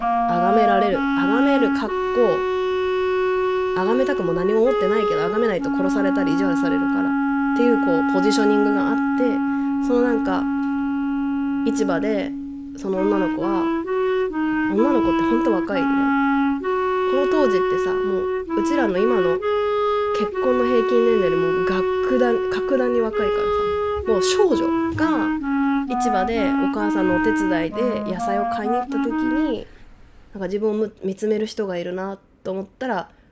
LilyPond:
\new Staff \with { instrumentName = "clarinet" } { \time 4/4 \tempo 4 = 65 ais4 cis'4 fis'2~ | fis'4 gis'4 cis'2~ | cis'1~ | cis'2 dis'8 e'8 fis'8 dis'8 |
e'4 cis'4 fis'2 | e'8 fis'8 gis'4 fis'2~ | fis'4 gis'4 fis'8 e'8 dis'8 cis'8 | b8 cis'8 dis'4 gis8 ais8 b16 cis'16 dis'8 | }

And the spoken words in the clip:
崇められる崇める格好崇めたくも何も思ってないけど崇めないと殺されたり意地悪されるからっていうこうポジショニングがあってそのなんか市場でその女の子は女の子ってほんと若いんだよ。この当時ってさもううちらの今の結婚の平均年齢よりも格段格段に若いからさもう少女が市場でお母さんのお手伝いで野菜を買いに行った時になんか自分を見つめる人がいるなと思ったら